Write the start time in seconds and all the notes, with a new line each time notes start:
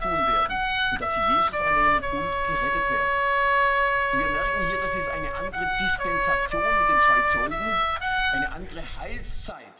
0.00 E5
0.49 F#5
1.01 E5
1.52 D5
2.01 C#5
5.52 F#5
5.98 C#5
6.50 D5
7.49 E5
8.00 F#5